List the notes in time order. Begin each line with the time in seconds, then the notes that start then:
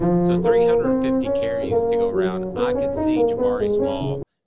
0.00 F3
0.44 A#3
0.83 C4
1.24 C#4
1.71 A#3
2.12 F#3
2.56 B3
2.74 C#4
2.96 D#4
3.16 A#3
3.38 B3
3.59 G#3
3.79 C#4
4.00 C#3